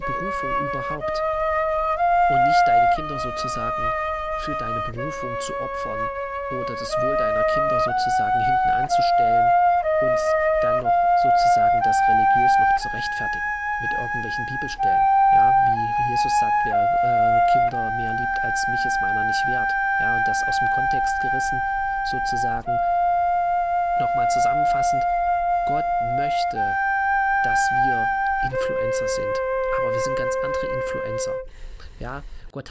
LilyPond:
\new Staff \with { instrumentName = "flute" } { \time 4/4 \tempo 4 = 61 cis''4 dis''4 f''4 dis''4~ | dis''4 cis''2 dis''4 | fis''4 f''4 dis''4 f''4 | g''4 gis''2 g''4 |
gis''4 f''4 g''2~ | g''2. f''4~ | f''2. g''4~ | g''4 c''2. | }